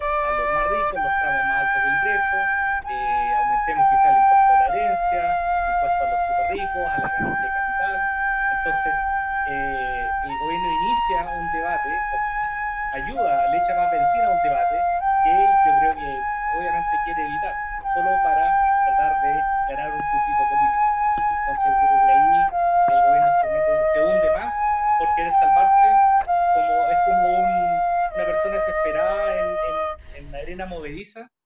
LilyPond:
\new Staff \with { instrumentName = "flute" } { \time 4/4 \tempo 4 = 64 d''4 g''2 gis''4 | g''4 f''2 g''4~ | g''2. ais''4 | gis''2 f''2 |
g''4 gis''2 g''4~ | g''4 gis''2 g''4 | f''4 dis''4 gis''4 g''4 | f''2 dis''2 | }